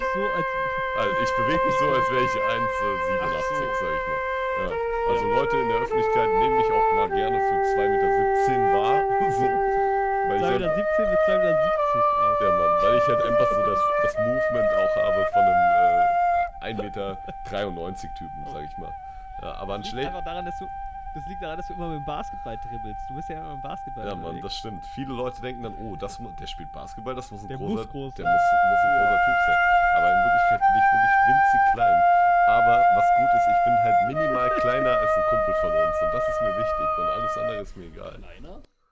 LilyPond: \new Staff \with { instrumentName = "flute" } { \time 4/4 \tempo 4 = 51 c''1 | ais'4 a'4 g'2~ | g'4 dis''4 d''2 | dis''4 f''4 g''2~ |
g''1~ | g''1 | f''2 g''4 f''4~ | f''4 dis''2. | }